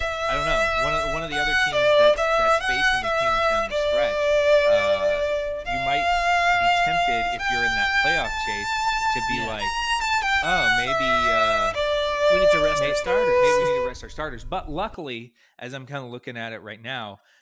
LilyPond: \new Staff \with { instrumentName = "violin" } { \time 4/4 \tempo 4 = 138 e''2. fis''4 | d''4 e''4 fis''4 e''4~ | e''8 d''2.~ d''8~ | d''4 f''2.~ |
f''4 g''2 a''4~ | a''2 ais''4 a''8 g''8 | fis''4 e''2 d''4~ | d''2 b'2 | }